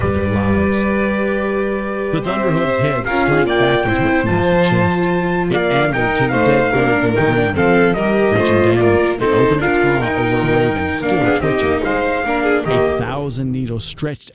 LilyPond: <<
  \new Staff \with { instrumentName = "trumpet" } { \time 4/4 \tempo 4 = 147 d''1~ | d''4. e''2 f''8~ | f''8 g''2 a''4.~ | a''4. f''4 g''4 f''8~ |
f''4. g''4 f''4 dis''8~ | dis''4. d''4 c''4 f''8~ | f''8 g''2~ g''8 f''4 | dis''4 f''2 dis''4 | }
  \new Staff \with { instrumentName = "violin" } { \time 4/4 b'1~ | b'4. c''2 ais'8 | gis'8 d''4 c''2~ c''8~ | c''4. d''4 ais'4 c''8~ |
c''8 ais'2 a'4 ais'8~ | ais'8 c''4 ais'4 a'4 ais'8~ | ais'2.~ ais'8 gis'8 | g'4 c''4 ais'8 gis'8 g'4 | }
  \new Staff \with { instrumentName = "viola" } { \time 4/4 g'1~ | g'2.~ g'8 f'8~ | f'4. e'4 f'4.~ | f'2~ f'8 dis'4.~ |
dis'8 d'4 dis'8 d'8 c'4 g'8~ | g'8 f'2 dis'4 f'8~ | f'8 dis'2~ dis'8 d'4 | dis'2 d'4 ais4 | }
  \new Staff \with { instrumentName = "double bass" } { \time 4/4 g1~ | g4. c'2 cis'8~ | cis'8 ais4 c'4 f4.~ | f4. ais4 dis'4 a8~ |
a8 ais4 dis4 f4 g8~ | g8 a4 ais4 c'4 d'8~ | d'8 dis'4 dis4. ais8 b8 | c'8 ais8 gis4 ais4 dis4 | }
>>